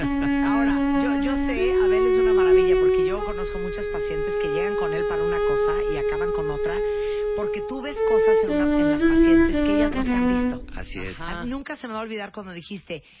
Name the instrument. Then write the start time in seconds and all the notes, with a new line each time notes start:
viola
0.00 C#4
1.57 F#4
3.17 G#4
7.95 A4
8.48 D4
9.00 E4
9.52 D4
9.93 C4
10.05 B3